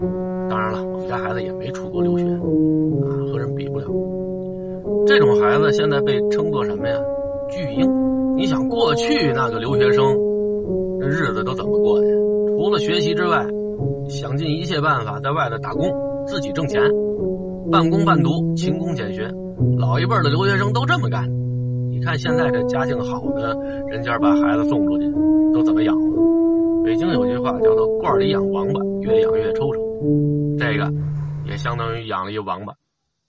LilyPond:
\new Staff \with { instrumentName = "tuba" } { \time 4/4 \tempo 4 = 62 fis2 f8 dis8 cis4 | fis4 gis2 cis'4 | c'4 ais4 gis4 fis4 | gis2~ gis16 cis4.~ cis16~ |
cis16 cis'4 gis8 fis8 e4 fis8.~ | fis16 b,2~ b,8. b4 | cis'4 d'4 dis'4 e'4 | b8 a8 g4 a4 d4 | }